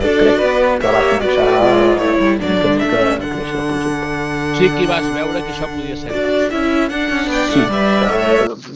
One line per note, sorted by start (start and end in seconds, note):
0.00 0.42 D4
0.00 0.82 F#4
0.00 0.37 A4
0.00 0.79 D5
0.37 0.81 B3
0.37 0.77 B4
0.80 1.21 A#3
0.80 1.20 G4
0.80 1.21 C#5
0.80 1.20 E5
1.20 1.39 B3
1.20 1.60 F#4
1.20 2.02 B4
1.20 1.97 D5
1.39 1.57 A3
1.57 1.97 G#3
1.57 2.00 F4
1.97 2.18 A3
1.97 2.39 E4
1.97 7.32 A4
1.97 2.37 C#5
2.19 2.39 G3
2.39 2.61 F#3
2.39 2.98 D4
2.39 2.78 D5
2.61 2.81 D3
2.78 3.18 A3
2.78 3.18 E5
2.98 3.18 C#4
3.18 6.08 D3
3.18 6.09 D4
3.18 6.08 F#5
6.08 6.52 D4
6.08 6.49 F#4
6.08 6.48 D5
6.50 6.91 C#4
6.50 6.91 E4
6.50 6.89 E5
6.89 7.09 D4
6.89 7.70 D4
6.89 7.29 F#5
7.09 7.26 C#4
7.26 7.46 B3
7.26 8.09 D5
7.26 7.50 G5
7.50 7.68 A3
7.50 7.70 F#5
7.68 8.08 G3
7.68 8.08 B4
7.68 8.47 E5
8.08 8.47 A3
8.08 8.47 A4
8.08 8.47 C#5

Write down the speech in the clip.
crec que va començar a mica en mica a créixer el projecte. O sigui, que vas veure que això podia ser gros. Sí, eh,